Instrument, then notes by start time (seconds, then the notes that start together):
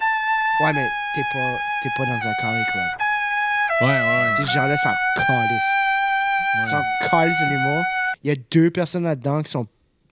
trumpet
0.00 A5
0.72 G#5
2.21 F#5
2.98 G#5
3.69 E5
4.47 F#5
5.18 G5
6.66 F#5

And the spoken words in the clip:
ouais, mais t'es pas, t'es pas dans un comedy club. Ouais, ouais, ouais. Ces gens-là s'en calissent. Ouais. Ils s'en calissent de l'humour. Il y a deux personnes là-dedans qui sont,